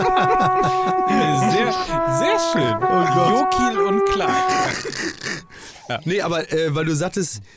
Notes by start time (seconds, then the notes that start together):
0.00 F#4
1.87 E4
2.81 F#4
3.74 G4
4.21 F#4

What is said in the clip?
Sehr, sehr schön. Oh Gott. Jokil und Clark. Nee, aber äh, weil du sagtest,